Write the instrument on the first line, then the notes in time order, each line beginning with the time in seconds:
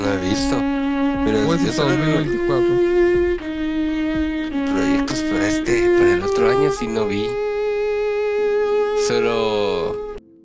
viola
0.00 C#4
1.68 D#4
2.25 F4
3.40 D#4
4.51 C#4
5.08 D#4
5.66 F4
6.21 G4
6.76 G#4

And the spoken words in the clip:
no he visto. Pero O es yo hasta solo 2024. proyectos para este, para el otro año sí no vi. Solo,